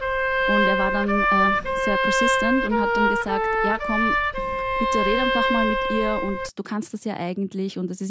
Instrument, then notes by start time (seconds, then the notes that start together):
oboe
0.00 C5
1.07 D5
1.64 C5
2.70 A#4
3.27 A4
3.79 D5
4.33 C5